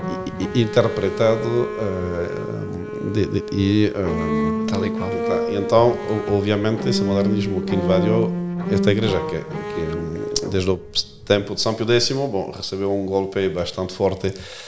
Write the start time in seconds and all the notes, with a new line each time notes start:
0.00 F#3
0.41 G#3
4.08 A3
4.99 A#3
5.88 G#3
6.80 G3
7.70 F3
8.63 G3
9.07 D#3
9.53 G#3